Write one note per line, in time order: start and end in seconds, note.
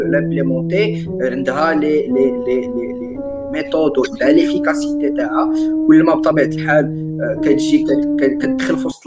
0.00 1.05 E3
1.06 2.09 F#3
2.09 3.14 B3
3.15 4.20 C#4
4.21 5.25 D4
5.25 6.29 D#4
6.29 7.34 D#3
7.36 7.89 D#4
7.89 8.40 D4
8.40 8.91 C4